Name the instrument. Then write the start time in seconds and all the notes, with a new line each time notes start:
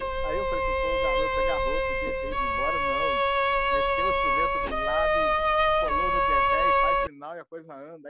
viola
0.00 C5
2.32 C#5
4.71 D#5
5.88 C#5